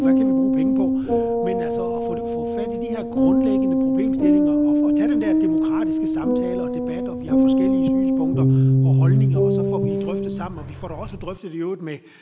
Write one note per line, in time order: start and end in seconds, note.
0.00 1.03 C4
1.08 3.14 A#3
3.14 4.18 C4
4.19 5.20 D4
5.20 6.23 D#4
6.23 7.26 B3
7.29 8.32 C4
8.32 9.34 C3
9.34 10.37 G3